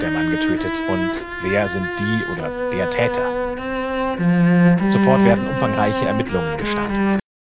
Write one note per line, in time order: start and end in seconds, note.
0.00 0.57 D#4
0.57 1.17 E4
1.19 2.38 F4
2.38 3.57 B3
3.57 4.17 C4
4.18 4.78 F3
4.79 5.36 G3
5.36 6.26 C4
6.28 6.58 A#3
6.60 6.89 G#3
6.89 7.19 G3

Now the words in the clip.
der Mann getötet und wer sind die oder der Täter? Sofort werden umfangreiche Ermittlungen gestartet.